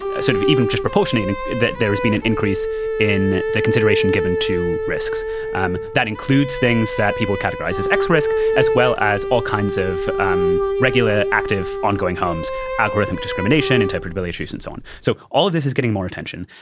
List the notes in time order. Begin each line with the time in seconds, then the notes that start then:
0.00 G4
0.87 C5
1.74 B4
2.21 A4
6.14 B4
7.68 G4
8.10 A4
8.98 G4
12.26 C5
13.13 B4
13.57 G4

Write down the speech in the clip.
sort of even just proportionally, that there has been an increase in the consideration given to risks. Um, that includes things that people would categorize as X risk, as well as all kinds of um, regular, active, ongoing harms, algorithmic discrimination, interpretability issues, and so on. So all of this is getting more attention.